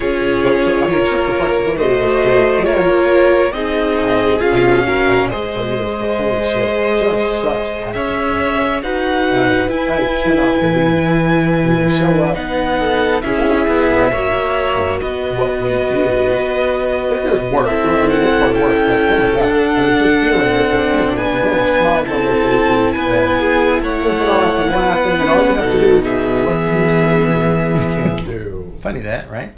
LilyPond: <<
  \new Staff \with { instrumentName = "violin" } { \time 4/4 \tempo 4 = 68 cis''2 dis''4 cis''4 | dis''4 f''4 dis''2~ | dis''4 e''4 fis''4 gis''4~ | gis''2 fis''4 e''4~ |
e''4 dis''2. | e''8 fis''8 g''4 fis''2 | gis''4 a''4 gis''4 fis''4~ | fis''4. e''2~ e''8 | }
  \new Staff \with { instrumentName = "violin" } { \time 4/4 gis'4 ais'4 c''4 ais'4 | gis'4. ais'8 c''2~ | c''4 cis''4 b'2~ | b'2~ b'8 a'8 gis'4 |
cis''4 b'2. | a'1 | b'4 a'4 b'8 gis'8 cis''4 | b'4 a'8 gis'2~ gis'8 | }
  \new Staff \with { instrumentName = "viola" } { \time 4/4 f'2 fis'4 f'4 | dis'4 f'8 fis'8 gis'2~ | gis'2 fis'4 e'4~ | e'2 dis'4 e'4 |
fis'1 | e'2 d'2~ | d'4 e'2.~ | e'8 cis'8 dis'4 b2 | }
  \new Staff \with { instrumentName = "cello" } { \time 4/4 cis'4 ais4 a4 ais4 | c'4 cis'4 gis2~ | gis4 cis'4 dis'4 e'4 | e2 b4 cis'8 b8 |
ais4 b2. | c'4 cis'4 d'4 c'4 | b4 c'4 b4 a4 | b4 b,4 e2 | }
>>